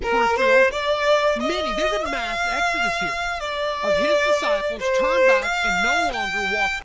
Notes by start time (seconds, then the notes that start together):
0.02 A#4
0.36 C5
0.71 D5
1.39 D#5
2.05 F5
3.40 D5
4.79 C5
5.42 F5
6.12 G5